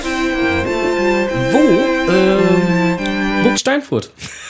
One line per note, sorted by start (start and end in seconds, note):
0.00 0.33 C4
0.00 0.64 E4
0.00 3.25 C5
0.00 0.65 G5
0.33 0.64 A#3
0.65 0.96 A3
0.65 1.27 F4
0.65 1.27 A5
0.97 1.28 G3
1.28 2.35 C4
1.28 2.34 E4
1.28 2.37 G5
2.34 2.97 F3
2.34 2.65 F4
2.34 2.97 A5
2.67 2.97 E4
2.97 3.58 G3
2.97 3.58 D4
2.97 3.58 G5
3.30 3.58 B4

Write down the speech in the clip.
Wo? Wo? Ähm, Burg Steinfurt.